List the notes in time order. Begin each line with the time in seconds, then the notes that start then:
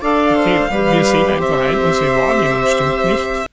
0.00 D4 A4 D5 F5
0.35 C5
0.69 G3 G4 B4
1.38 C4 C5 E5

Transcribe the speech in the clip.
Okay, wir sehen einfach ein, unsere Wahrnehmung stimmt nicht.